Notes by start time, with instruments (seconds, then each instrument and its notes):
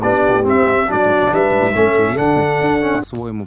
0.00 tuba B3, trombone D4, horn G4, trumpet D5
0.43 trombone C4, tuba C4, trumpet E5
0.86 tuba F#3, trombone D4, horn F#4, trumpet D5
1.32 tuba G3, horn B4, trumpet E5
1.74 tuba A3, trombone C#4, horn A4
2.16 tuba D3, trombone D4, trumpet F#5
2.60 tuba D4
2.80 trombone C#4